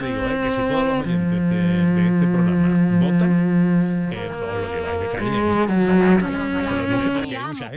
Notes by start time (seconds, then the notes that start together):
0.00 C4
1.04 F3
4.14 A#3
5.19 G#3
5.68 F#3
6.20 C#4